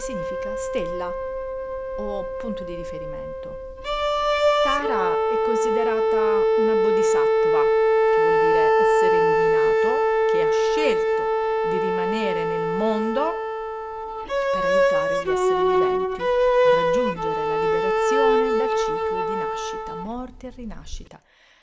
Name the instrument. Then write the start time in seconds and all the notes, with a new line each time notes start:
violin
0.00 C5
3.84 D5
4.82 A4
14.28 C#5
15.25 F#4
16.19 B4
17.15 A4